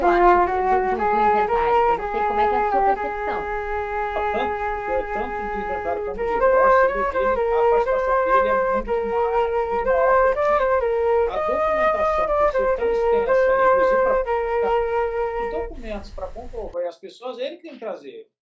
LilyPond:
\new Staff \with { instrumentName = "flute" } { \time 4/4 \tempo 4 = 122 f'4 fis'4 gis'4 ais'4 | gis'4. g'8 gis'2~ | gis'1~ | gis'8 ais'8 c''4 cis''8 c''8 ais'4 |
c''2 ais'2 | c''4 d''8 c''8 ais'4 dis''4~ | dis''4 d''8 c''8 ais'4 c''4~ | c''4 ais'2. | }